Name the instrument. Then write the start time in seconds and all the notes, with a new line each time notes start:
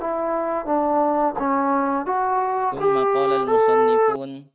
trombone
0.00 E4
0.65 D4
1.38 C#4
2.05 F#4
2.80 G4
3.47 A4